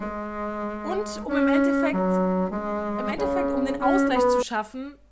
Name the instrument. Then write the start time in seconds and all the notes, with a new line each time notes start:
bassoon
0.00 G#3
1.27 C#4
1.92 F#3
2.50 G#3
3.17 C#3
3.79 C#4
4.13 B3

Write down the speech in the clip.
Und um im Endeffekt, im Endeffekt, um den Ausgleich zu schaffen,